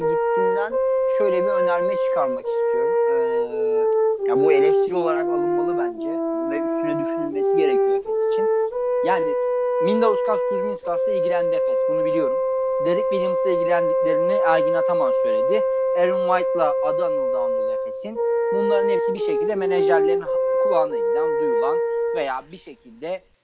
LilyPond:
\new Staff \with { instrumentName = "horn" } { \time 4/4 \tempo 4 = 86 ais'4 c''2~ c''8 ais'8~ | ais'4 a'4 g'4 f'4~ | f'8 e'2 g'4 a'8~ | a'8 b'2. c''8~ |
c''1~ | c''1~ | c''2 ais'4. gis'8 | g'4 c''4 ais'2 | }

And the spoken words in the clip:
gittiğinden şöyle bir önerme çıkarmak istiyorum. E, ya bu eleştiri olarak alınmalı bence ve üstüne düşünülmesi gerekiyor Efes için. Yani Mindauskas Kuzminskas'la ilgilendi Efes. Bunu biliyorum. Derek Williams'la ilgilendiklerini Ergin Ataman söyledi. Aaron White'la adı anıldı Anadolu Efes'in. Bunların hepsi bir şekilde menajerlerin kulağına giden, duyulan veya bir şekilde